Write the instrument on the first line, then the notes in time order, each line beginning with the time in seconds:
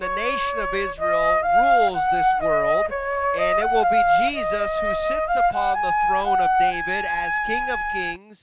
flute
0.00 C#5
0.97 D#5
1.42 F5
1.92 F#5
2.40 D#5
2.90 C#5
3.37 D#5
3.61 F#5
3.82 F5
4.33 D#5
5.27 F5
5.52 F#5
5.74 G#5
6.24 F#5
6.71 G#5